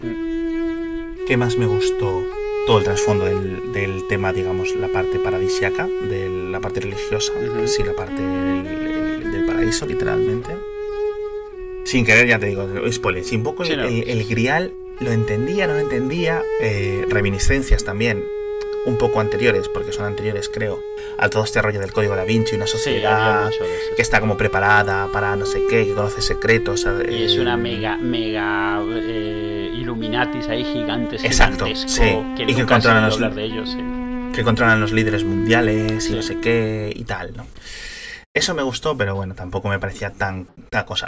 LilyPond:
\new Staff \with { instrumentName = "viola" } { \time 4/4 \tempo 4 = 52 e'4 fis'4 gis'4 fis'4~ | fis'2 gis'4 cis'8 dis'8 | e'8 fis'8 gis'4 fis'2~ | fis'4 gis'4 a'8 fis'8 gis'4~ |
gis'2. a'4~ | a'4 g'2 f'4 | e'2 d'4 c'4~ | c'4 b4 e'2 | }